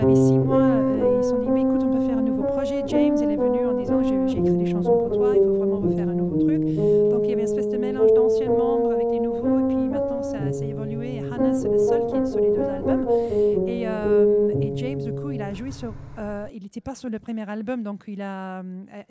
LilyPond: \new Staff \with { instrumentName = "tuba" } { \time 4/4 \tempo 4 = 124 c4 c'4 b4 c'4~ | c'4 cis'4 d'4 b4 | c'4 f4 ais8 gis8 g4 | f4 dis4 gis2~ |
gis8 a4 ais2 c'8~ | c'8 cis'4 cis2 c'8 | gis8 ais8 c'8 gis8 cis'8 c'8 ais8 gis8 | fis4 gis4 cis2 | }